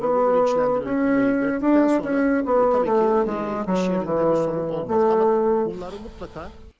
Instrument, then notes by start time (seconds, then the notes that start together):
bassoon
0.00 B3
0.84 C#4
1.61 D4
2.03 C#4
2.45 B3
2.85 A3
3.25 G#3
3.66 F#3
4.04 E3
4.88 A3